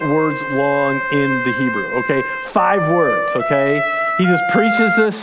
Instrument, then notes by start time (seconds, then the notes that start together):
trumpet
0.00 C5
2.55 D5
3.38 E5
4.23 F5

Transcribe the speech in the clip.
words long in the Hebrew, okay? Five words, okay? He just preaches this